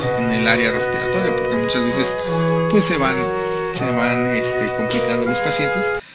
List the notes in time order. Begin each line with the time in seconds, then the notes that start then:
0.00 B2 F#4 B4 D#5
0.78 B3
1.15 A#3
1.51 G#3 G#4
1.91 F#3
2.27 E3 C#5
3.00 F#3 F#4 A#4
3.77 B2 B4 D#5
4.50 B3
4.90 A#3
5.25 G#3 G#4 F5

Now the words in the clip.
en el área respiratoria, porque muchas veces pues se van, se van este, complicando los pacientes